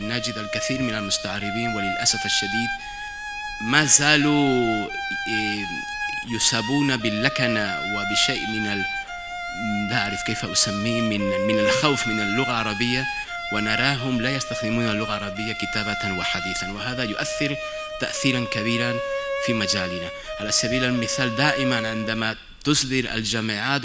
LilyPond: \new Staff \with { instrumentName = "violin" } { \time 4/4 \tempo 4 = 86 dis''2 f''4 g''4 | gis''2 f''4 g''4 | gis''4 ais''4 dis''4 f''4 | g''4 f''2 dis''4 |
c''4 f''4 gis''4 f''4 | dis''2 f''2 | dis''2 cis''2~ | cis''4 dis''4 cis''2 | }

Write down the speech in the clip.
نجد الكثير من المستعربين وللأسف الشديد ما زالوا آه، يصابون باللكنة وبشيء من لا أعرف كيف أسميه من من الخوف من اللغة العربية. ونراهم لا يستخدمون اللغة العربية كتابة وحديثا وهذا يؤثر تأثيرا كبيرا في مجالنا. على سبيل المثال دائما عندما تصدر الجامعات